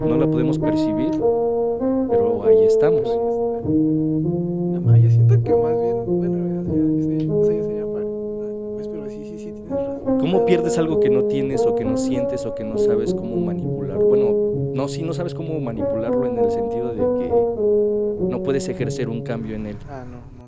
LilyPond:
\new Staff \with { instrumentName = "tuba" } { \time 4/4 \tempo 4 = 99 dis4 dis'4 ais4 c'8 ais8 | a4 ais4 dis4 f4 | ais,4 ais4 f4 dis4 | gis1 |
cis'8 c'8 ais4 gis4 ais8 c'8 | cis'4 gis8 fis8 f8 cis8 gis4 | cis2 cis'8 b8 ais4 | b8 ais8 gis4 fis4 cis4 | }